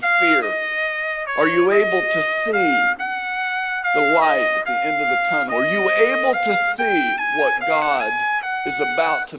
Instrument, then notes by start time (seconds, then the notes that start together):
trumpet
0.02 F5
0.41 D#5
1.26 C#5
1.70 D#5
2.52 F5
2.98 F#5
3.83 F5
4.21 D#5
4.65 F5
5.48 D#5
6.33 F5
6.77 G5
7.17 G#5
7.60 F5
7.81 F#5
7.99 G#5
8.42 F#5